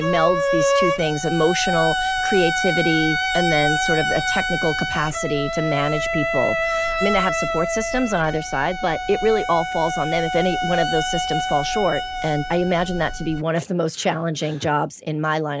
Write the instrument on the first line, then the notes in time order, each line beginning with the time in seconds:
violin
0.00 C#5
0.98 F#5
5.13 E5
8.24 F#5